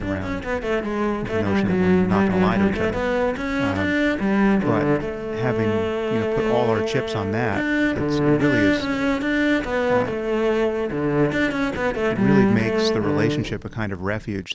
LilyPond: \new Staff \with { instrumentName = "cello" } { \time 4/4 \tempo 4 = 143 d'8 cis'8 b8 a8 gis4 a8 g8 | fis4 g8 fis8 g8 a8 b4 | cis'4 d'4 g4 d4 | a1~ |
a2 d'4 d4 | d'4 cis'4 d'4 b4 | a2 d4 d'8 cis'8 | b8 a8 g4 a4 d4 | }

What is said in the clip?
around the notion that we're not going to lie to each other. Um, but having you know put all our chips on that, it's it really is. Uh, uh, it really makes the relationship a kind of refuge